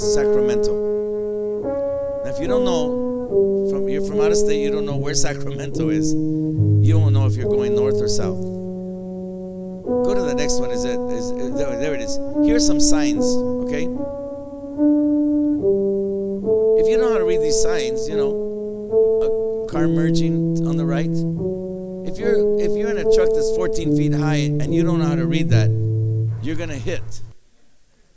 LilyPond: \new Staff \with { instrumentName = "tuba" } { \time 4/4 \tempo 4 = 73 gis2 cis'4 b4 | g4 gis4 cis4 dis4 | gis,4 gis4 fis2 | b2 cis'4 d'4 |
b4 cis'4 d'4 g4 | a2 gis4 a4 | e2 fis4 gis4 | a4 d4 e4 a,4 | }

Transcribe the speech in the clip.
Sacramento. Now, if you don't know, from you're from out of state, you don't know where Sacramento is. You don't know if you're going north or south. Go to the next one. Is it is there, there it is. Here's some signs, okay? If you know how to read these signs, you know, a car merging on the right. If you're if you're in a truck that's 14 feet high and you don't know how to read that, you're gonna hit.